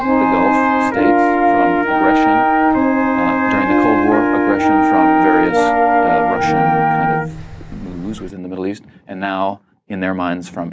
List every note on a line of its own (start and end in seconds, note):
0.00 0.92 C4
0.00 0.93 D#4
0.00 0.91 C5
0.00 0.92 G#5
0.91 1.83 D4
0.91 1.84 F4
0.91 2.73 A#4
0.91 1.84 F5
1.83 2.73 D#4
1.83 3.65 D#4
1.83 2.73 G5
2.73 3.65 C4
2.73 4.10 C5
2.73 4.55 G#5
3.65 4.56 D4
3.65 4.56 F4
4.12 7.30 A#4
4.56 5.47 D#4
4.56 5.49 D#4
4.56 5.47 G5
5.48 6.39 A#3
5.48 6.38 D4
5.48 6.35 F5
6.35 7.30 D#3
6.35 7.29 A#3
6.35 7.26 G5